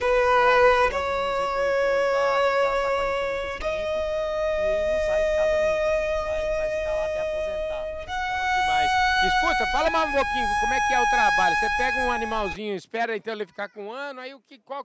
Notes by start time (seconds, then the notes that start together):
0.00 B4
0.91 C#5
3.61 D#5
8.06 F#5
9.85 G#5